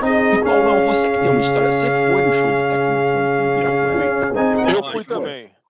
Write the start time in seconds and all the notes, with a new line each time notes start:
0.00 C4 D#4 G#4 D#5
0.42 C#4 F5
1.21 C#3
3.97 C#4
4.34 C4 D#4 G#5
4.57 F#5
4.64 G#5